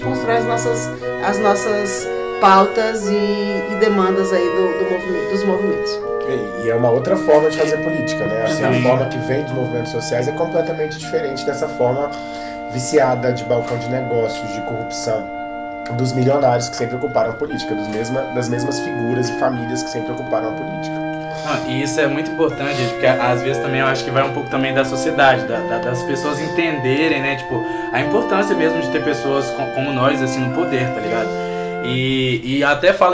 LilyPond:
<<
  \new Staff \with { instrumentName = "trumpet" } { \time 4/4 \tempo 4 = 60 b'4 dis''4 fis''4 e''4 | dis''2 d''4 dis''4~ | dis''4 g''2 f''4~ | f''1~ |
f''4. g''4 gis''4 g''8~ | g''2~ g''8 f''4 g''8~ | g''4. a''2~ a''8~ | a''4 g''4. f''4. | }
  \new Staff \with { instrumentName = "violin" } { \time 4/4 fis'4 b'4 cis''4 b'4 | cis''4 b'4 ais'2~ | ais'1~ | ais'1~ |
ais'1~ | ais'2~ ais'8 cis''4.~ | cis''8 c''2.~ c''8 | d''2 c''2 | }
  \new Staff \with { instrumentName = "horn" } { \time 4/4 dis'4 fis'2 gis'4 | ais'4 gis'4. f'8 dis'4~ | dis'2. d'4~ | d'1~ |
d'4. dis'4 f'4 dis'8~ | dis'2~ dis'8 f'4.~ | f'8 e'4 f'2~ f'8~ | f'2 e'4 a'4 | }
  \new Staff \with { instrumentName = "tuba" } { \time 4/4 b,4 b4 ais4 gis4 | g4 gis4 ais4 dis4~ | dis2. ais4~ | ais1~ |
ais4. dis'4 d'4 dis'8~ | dis'8 dis4 dis'4 cis'8 c'8 ais8~ | ais8 c'4 f4 f'4 e'8 | d'8 c'8 ais4 c'4 f4 | }
>>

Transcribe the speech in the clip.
constrói as nossas, as nossas pautas e, e demandas aí do, do movimento, dos movimentos. E, é uma outra forma de fazer política, né? Assim, a forma que vem dos movimentos sociais é completamente diferente dessa forma viciada de balcão de negócios, de corrupção dos milionários que sempre ocuparam a política, dos mesma, das mesmas figuras e famílias que sempre ocuparam a política. Ah, e isso é muito importante, gente, porque às vezes também eu acho que vai um pouco também da sociedade, da, da, das pessoas entenderem, né, tipo, a importância mesmo de ter pessoas com, como nós, assim, no poder, tá ligado? E, e até falo